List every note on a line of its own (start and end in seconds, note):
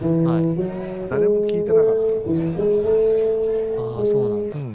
0.00 0.56 E3
0.56 1.11 F#3
1.11 1.67 G#3
1.67 2.24 A3
2.26 2.54 E3
2.57 2.83 G#3
2.83 3.96 A3
3.96 4.52 G#3